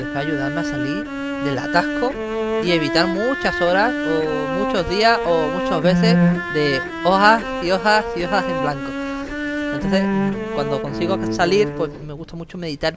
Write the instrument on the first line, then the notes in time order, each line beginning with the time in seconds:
cello
0.00 D4
1.05 C#4
1.57 D4
2.13 A3
2.65 E4
3.16 F4
3.70 D4
4.24 C4
4.78 A#3
5.29 C4
5.82 F3
6.35 F4
6.89 E4
7.13 D4
7.41 C4
7.65 A#3
8.23 C4
8.72 C#4
9.29 D4
9.81 G3
10.32 A3
10.88 A2
11.39 D3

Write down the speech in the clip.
después ayudarme a salir del atasco y evitar muchas horas o muchos días o muchas veces de hojas y hojas y hojas en blanco. Entonces, cuando consigo salir, pues me gusta mucho meditar y